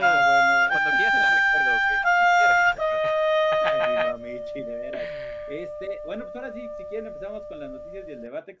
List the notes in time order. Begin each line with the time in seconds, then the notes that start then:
0.01 F5
0.69 G5
2.04 F5
2.77 D#5
4.14 D5